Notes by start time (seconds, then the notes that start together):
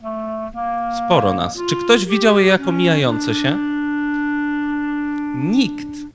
0.00 A3
0.53 A#3
1.55 F4
2.05 G4
2.56 C#4
3.04 D4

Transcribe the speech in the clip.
Sporo nas. Czy ktoś widział je jako mijające się? Nikt.